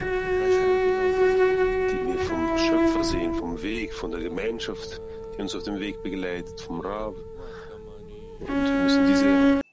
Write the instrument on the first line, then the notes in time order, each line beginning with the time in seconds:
cello
0.01 F#4
2.27 E4
3.39 A4
8.48 C#4